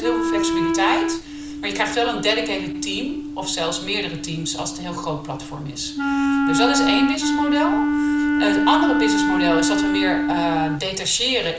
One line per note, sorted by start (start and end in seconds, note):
0.00 1.18 E4
1.18 5.96 D4
5.96 7.16 C#4
7.18 10.78 D4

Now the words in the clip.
heel veel flexibiliteit. Maar je krijgt wel een dedicated team, of zelfs meerdere teams als het een heel groot platform is. Dus dat is één businessmodel. Het andere businessmodel is dat we meer uh, detacheren